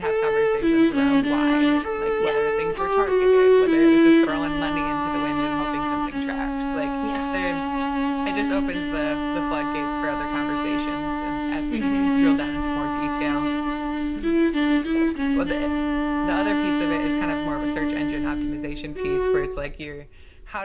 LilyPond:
\new Staff \with { instrumentName = "viola" } { \time 4/4 \tempo 4 = 98 a'4 e'8 cis'8 d'4 a'4~ | a'8 g'8 fis'4 e'4 d'4~ | d'2 cis'2~ | cis'2~ cis'16 d'4.~ d'16~ |
d'2.~ d'16 cis'8.~ | cis'16 d'2. e'8 d'16~ | d'16 e'8 cis'8 d'2~ d'8.~ | d'2. fis'4 | }